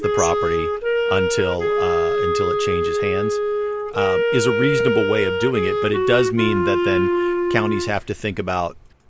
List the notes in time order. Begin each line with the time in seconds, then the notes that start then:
0.00 G#4
0.81 A#4
1.58 G#4
3.94 A#4
5.52 G#4
5.91 F#4
6.34 F4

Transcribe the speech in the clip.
the property until uh, until it changes hands um, is a reasonable way of doing it, but it does mean that then counties have to think about,